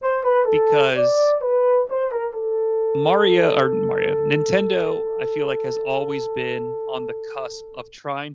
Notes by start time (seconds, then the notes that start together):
0.01 C5
0.23 B4
0.45 A4
0.94 D5
1.41 B4
1.89 C5
2.11 A#4
2.33 A4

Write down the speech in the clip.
because Mario or Mario Nintendo, I feel like has always been on the cusp of trying